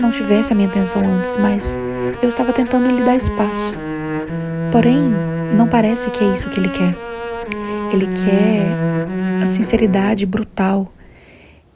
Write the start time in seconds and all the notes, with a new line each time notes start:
0.00 C#4
0.52 A#3
1.04 B3
1.59 B2
2.13 A#3
2.66 B3
3.19 G#3
3.74 D#3
4.28 E3
5.85 B3
6.42 C#4
6.93 A#3
7.46 G#3
8.02 F#3
8.55 E3
9.07 F#3
9.64 B2